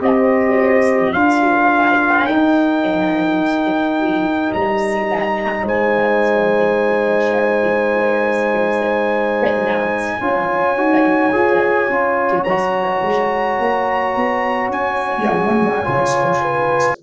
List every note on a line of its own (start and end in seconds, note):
0.00 1.13 C4
0.00 1.14 G4
0.00 1.14 C5
0.00 1.12 D#5
1.12 2.24 D4
1.12 2.27 F4
1.12 5.64 A#4
1.12 2.25 F5
2.24 4.50 D#4
2.24 10.20 D#4
2.24 4.52 G5
4.53 5.63 G3
4.53 5.66 A#5
5.63 10.16 G#3
5.63 10.17 C5
5.63 12.43 G#5
10.20 10.76 C#4
10.20 10.76 F4
10.20 15.27 C#5
10.76 11.33 D#4
10.76 11.32 F#4
11.32 11.88 F4
11.32 11.88 G#4
11.88 12.45 C#4
11.88 12.45 F4
12.43 13.01 F#3
12.43 15.84 F#4
12.43 14.70 A#5
13.02 13.58 G#3
13.58 14.15 A#3
14.15 14.68 B3
14.68 15.82 C#4
14.68 16.94 G#5
15.27 15.83 G#4
15.83 16.94 C#3
15.83 16.94 F4
15.83 16.40 C#5
16.41 16.94 B4